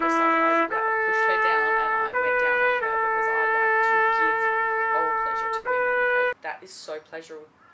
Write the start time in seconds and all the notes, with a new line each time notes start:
0.00 E4
0.71 A4
2.13 B4
2.81 A4
5.65 B4